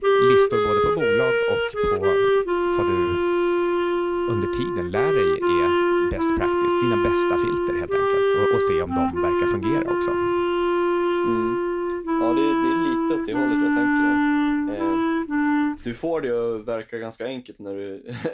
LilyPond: \new Staff \with { instrumentName = "clarinet" } { \time 4/4 \tempo 4 = 122 g'4 gis'4 ais'4. gis'8 | g'4 f'2.~ | f'2 g'4 f'4~ | f'8 e'8 f'2. |
g'2 c'8 f'4 e'8 | f'1~ | f'8 e'2~ e'8 d'4~ | d'2 e'4 d'4 | }